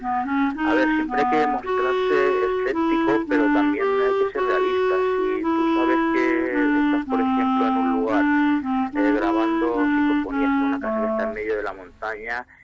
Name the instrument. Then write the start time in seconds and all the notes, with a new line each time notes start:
clarinet
0.00 B3
0.25 C#4
0.54 D#4
1.06 B3
1.63 F#4
2.71 E4
3.25 D4
3.76 G4
4.34 F#4
5.40 E4
6.50 D4
7.06 C4
8.08 D4
8.61 C4
8.92 D4
9.17 E4
9.72 D4
10.27 C#4
10.80 A3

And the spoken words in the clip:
A ver, siempre hay que mostrarse escéptico, pero también hay que ser realista. Si tú sabes que estás, por ejemplo, en un lugar eh, grabando psicofonías en una casa que está en medio de la montaña